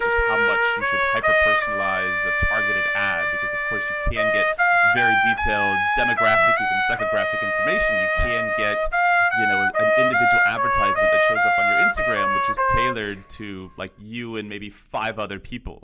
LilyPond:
\new Staff \with { instrumentName = "trumpet" } { \time 4/4 \tempo 4 = 148 ais'2 cis''4 dis''4 | d''1~ | d''2~ d''16 dis''4 f''8.~ | f''16 g''4 gis''2 e''8.~ |
e''16 fis''4 dis''2~ dis''8.~ | dis''2 f''4 fis''4 | dis''4 f''4 cis''4 dis''4 | f''4. dis''8 cis''4 c''4 | }